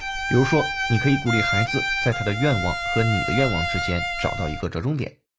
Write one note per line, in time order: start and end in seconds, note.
0.00 1.26 G5
1.26 1.66 F5
1.66 2.08 G5
2.11 4.63 F5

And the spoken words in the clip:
比如说，你可以鼓励孩子在他的愿望和你的愿望之间找到一个折中点。